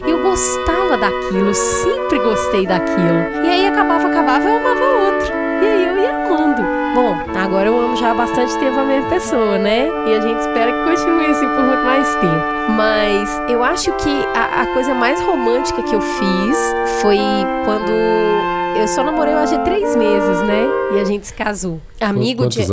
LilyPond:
<<
  \new Staff \with { instrumentName = "flute" } { \time 4/4 \tempo 4 = 91 dis''2 cis''4 d''4 | e''4 fis''2 d''4 | e''4 fis''4 gis''4 a''4~ | a''2 e''4 fis''4~ |
fis''1~ | fis''4 g''4 a''2~ | a''4 g''2 a''4~ | a''4 f''4 d''4 c''4 | }
  \new Staff \with { instrumentName = "oboe" } { \time 4/4 b'2 cis''4 b'4 | a'1~ | a'2 b'4 cis''4~ | cis''2. d''4~ |
d''1~ | d''4 c''2. | d''2 c''2~ | c''2 ais'2 | }
  \new Staff \with { instrumentName = "clarinet" } { \time 4/4 fis'1 | e'4 d'2 fis'4 | e'4 d'2 e'4~ | e'2 a'2~ |
a'1~ | a'4 g'4 f'2~ | f'2 e'4 f'4~ | f'4 c'4 d'4 g'4 | }
  \new Staff \with { instrumentName = "bassoon" } { \time 4/4 b,4 b4 ais4 b4 | cis'4 d'2. | cis'4 d'4 b4 a4~ | a2. d'4~ |
d'1~ | d'4 e'4 f'4. e'8 | d'8 c'8 ais4 c'4 f4~ | f4 a4 ais4 dis4 | }
>>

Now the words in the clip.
E eu gostava daquilo, sempre gostei daquilo. E aí acabava, acabava, eu amava outro. E aí eu ia amando. Bom, agora eu amo já há bastante tempo a mesma pessoa, né? E a gente espera que continue assim por muito mais tempo. Mas eu acho que a, a coisa mais romântica que eu fiz foi quando. Eu só namorei, eu acho, três meses, né? E a gente se casou. Amigo Quantos de.